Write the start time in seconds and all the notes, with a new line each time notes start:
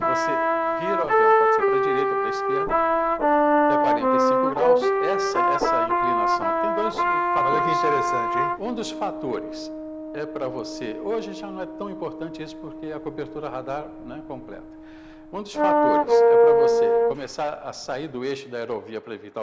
0.00 E4
1.08 A4
1.59 G4
2.69 E4
3.20 D4
4.00 C4
4.59 B3
4.81 G4
5.34 F4
5.63 E4
5.90 F4
6.41 E4
6.97 F4
8.57 D#4
15.54 D4
16.06 A#3